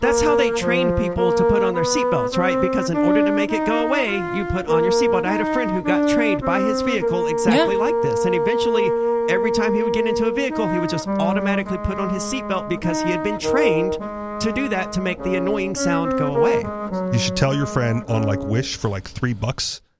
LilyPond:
\new Staff \with { instrumentName = "bassoon" } { \time 4/4 \tempo 4 = 103 ais4 f4 ais4 b4 | c'4 d'4 dis'4 f'4 | ais4 dis'4 d'4 c'4 | ais1~ |
ais2 dis'4 g4 | gis2 dis'4 dis4 | gis2 cis4 cis'8 c'8 | ais8 gis8 fis4 gis4 cis4 | }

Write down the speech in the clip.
that's how they trained people to put on their seatbelts, right? Because in order to make it go away, you put on your seatbelt. I had a friend who got trained by his vehicle exactly Yeah. like this. And eventually, every time he would get into a vehicle, he would just automatically put on his seatbelt because he had been trained to do that to make the annoying sound go away. You should tell your friend on like Wish for like three bucks.